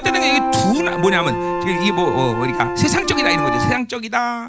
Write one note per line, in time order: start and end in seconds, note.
0.00 0.76 C4
0.00 0.73 E4
0.00 3.01 C5
0.00 0.73 G5
0.73 2.27 F3
0.73 3.77 F4
0.73 3.01 A5
2.27 3.03 F4
3.01 3.78 D4
3.01 3.77 D5
3.01 3.78 G#5